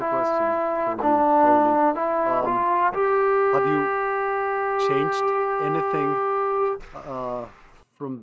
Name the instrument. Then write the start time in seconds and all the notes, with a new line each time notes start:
trombone
0.00 E4
1.02 D4
1.94 E4
2.44 F4
2.93 G4